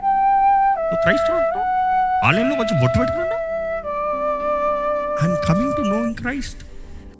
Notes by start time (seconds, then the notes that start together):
0.00 G5
0.76 E5
1.50 F#5
2.29 E5
3.83 D5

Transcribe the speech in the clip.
నువ్వు క్రైస్తవుడు అంటావు ఆలయంలో కొంచెం బొట్టు పెట్టుకున్నావు I'm coming to know in Christ